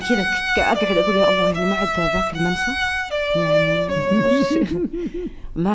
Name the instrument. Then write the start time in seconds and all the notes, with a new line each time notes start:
violin
0.00 F#5
0.74 D5
1.54 E5
2.34 F#5
3.10 D5
3.88 C#5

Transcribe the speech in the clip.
كذا كنت اقعد أقول يا الله يعني ما عاد باكل منسف؟ يعني وش؟ ما